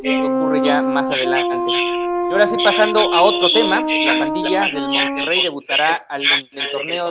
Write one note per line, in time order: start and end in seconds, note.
0.00 1.18 C4
1.19 3.50 F4
3.50 4.67 D#4
4.67 5.26 C#4